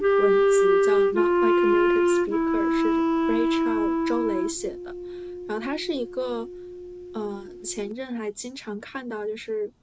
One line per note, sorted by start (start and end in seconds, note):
0.00 1.13 G4
1.13 2.26 F4
2.28 4.52 E4
4.52 7.91 F4